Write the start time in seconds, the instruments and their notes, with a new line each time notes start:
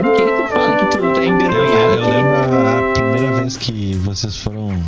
0.00 tuba A3, trombone C4, horn A4, trumpet F5
0.26 trumpet E5
0.50 tuba B3, trombone D4, trumpet D5
0.78 horn G4
0.99 trombone C4, tuba C4, trumpet E5
1.27 trombone D4, trumpet D5
1.48 tuba A3, trombone E4, horn A4, trumpet C5
1.99 tuba B3, trombone D4, horn G4, trumpet D5
2.48 trombone C4, tuba C4, trumpet E5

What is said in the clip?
O que que tu fala que tu tá Eu, envergonhado? eu aqui?" lembro a, primeira vez que vocês foram,